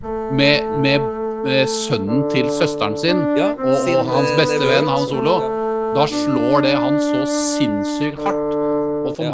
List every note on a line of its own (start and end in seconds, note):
0.02 2.06 A3
2.06 3.05 D3
3.05 3.56 D4
3.56 4.05 C4
4.05 5.07 B3
5.11 6.09 A3
6.09 8.12 D4
8.15 9.15 D3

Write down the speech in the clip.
med, Mm. med, med sønnen til søsteren sin. Ja, Og- sin, og hans eh, beste nevø, venn, Han Solo. ja. Da slår det han så sinnssykt hardt. Og for Ja.